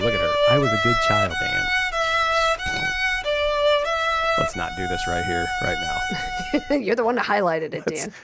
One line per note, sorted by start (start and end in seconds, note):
0.00 0.63 D5
0.63 1.27 E5
1.30 1.91 F#5
1.91 2.56 E5
2.58 3.23 F#5
3.24 3.84 D5
3.84 4.49 E5
4.53 6.77 F#5